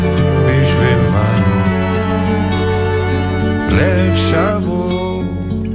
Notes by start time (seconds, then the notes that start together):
0.00 D3 A3 F#4 D5
0.27 E3 G4
0.56 F#3 D4 A4
1.14 G3 B4 E5
1.69 A3 C#4 A4
2.25 D3 D4 F#5
3.41 D4
3.92 A3 E4 E5
4.23 G4